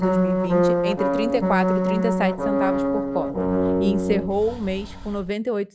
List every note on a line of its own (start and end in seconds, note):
0.00 0.48 F#3
0.48 0.95 F3
0.96 1.40 C#3
1.40 2.35 F#3
2.36 3.32 C#3
3.33 4.29 F#2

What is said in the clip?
2020 entre 34 e 37 centavos por cota e encerrou o mês com 98